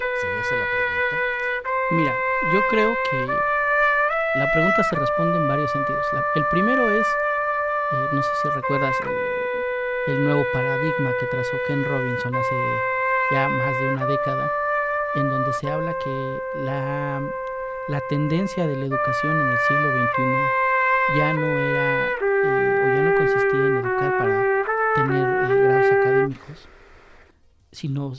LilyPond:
\new Staff \with { instrumentName = "trumpet" } { \time 4/4 \tempo 4 = 73 b'2 c''2 | d''4 e''4 d''2~ | d''2~ d''8 c''8 b'4~ | b'2. c''4~ |
c''4 d''2 c''4~ | c''2. d''4~ | d''8 c''4. b'4 g'4~ | g'4 fis'8 g'8 a'8 fis'8 g'4 | }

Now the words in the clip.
¿Sería esa la pregunta? Mira, yo creo que la pregunta se responde en varios sentidos. el primero es, eh, no sé si recuerdas el, eh, el, nuevo paradigma que trazó Ken Robinson hace ya más de una década, en donde se habla que la, la tendencia de la educación en el siglo XXI ya no era eh, o ya no consistía en educar para tener grados académicos, sino